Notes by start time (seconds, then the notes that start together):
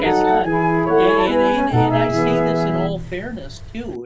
0.00 F#3 D#4 A4 F#5
0.43 E3 E4 G#4 G#5
0.85 A3 C#5 F#5
1.07 G#5
1.17 A5
1.25 B3 B4 G#5
1.51 C#4
1.71 B2 D#4 A4 F#5
1.89 G#4 E5
2.10 E3 B3